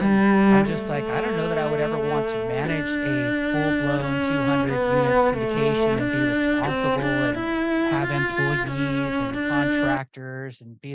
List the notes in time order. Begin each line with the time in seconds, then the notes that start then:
0.00 G3
0.65 A3
2.67 D4
4.01 C#4
4.68 B3
5.34 A3
5.98 D4
6.67 C4
7.02 D4
7.35 E4
8.01 F4
8.67 C#4
9.34 D4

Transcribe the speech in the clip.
And I'm just like, I don't know that I would ever want to manage a full blown 200 unit syndication and be responsible and have employees and contractors and be